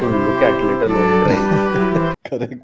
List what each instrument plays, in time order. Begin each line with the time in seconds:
0.00 cello C3, viola G4, oboe C5
0.06 saxophone E4
0.86 cello F#3, saxophone D4, viola A4, oboe D5
1.30 cello G3, viola G4, oboe B4
1.70 cello F#3, saxophone E4
1.92 cello E3, oboe C5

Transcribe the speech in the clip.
to look at let alone drive correct